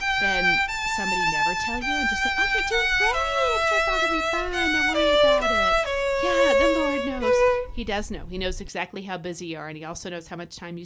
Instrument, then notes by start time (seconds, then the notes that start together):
violin
0.00 G5
0.67 A5
1.80 G5
2.70 F#5
3.13 E5
4.52 F#5
4.94 D5
5.41 E5
5.85 C#5
7.20 B4